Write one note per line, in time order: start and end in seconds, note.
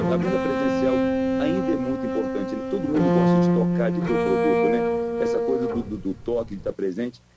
0.00 0.23 F3
0.23 2.96 C4
2.97 4.06 F3
4.07 5.70 A#3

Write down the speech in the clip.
A venda presencial ainda é muito importante. Né? Todo mundo gosta de tocar, de ver o produto, né? Essa coisa do, do, do toque, de estar presente,